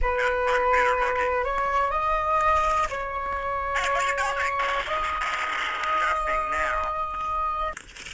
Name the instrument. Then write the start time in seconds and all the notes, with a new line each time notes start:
flute
0.01 B4
1.44 C#5
1.90 D#5
2.89 C#5
4.87 D#5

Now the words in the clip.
And I'm Peter Monkey. Hey, what are you building? Nothing now.